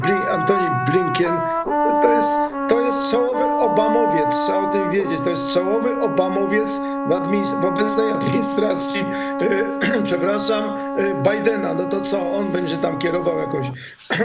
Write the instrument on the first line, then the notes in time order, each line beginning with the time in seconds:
trombone
0.01 F#4
1.24 E4
1.68 D4
2.50 C#4
3.31 D4
5.02 C#4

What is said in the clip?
Blin, Antoni Blinken, to jest, to jest czołowy Obamowiec, trzeba o tym wiedzieć. To jest czołowy Obamowiec w, administ w obecnej administracji, yy, przepraszam, yy, Bidena. No to co, on będzie tam kierował jakąś,